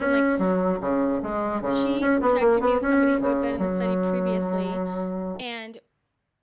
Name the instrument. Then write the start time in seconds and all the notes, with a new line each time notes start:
bassoon
0.00 C#4
0.38 F#3
0.81 C#3
1.22 G#3
1.61 C#3
2.00 C#4
2.20 B3
2.40 A#3
2.60 B3
2.81 C#4
3.20 C#3
3.58 F#3